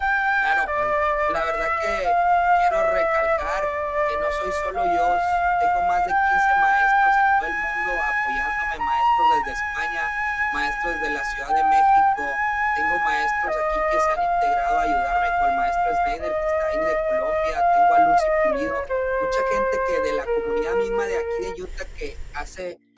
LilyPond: \new Staff \with { instrumentName = "flute" } { \time 4/4 \tempo 4 = 89 g''4 d''4 e''4 f''4 | e''4 d''2 f''4~ | f''4 g''2 gis''4~ | gis''4 ais''4 gis''2~ |
gis''4 g''4 gis''2 | dis''4 f''2. | dis''2 f''4 dis''8 cis''8 | c''2 ais'2 | }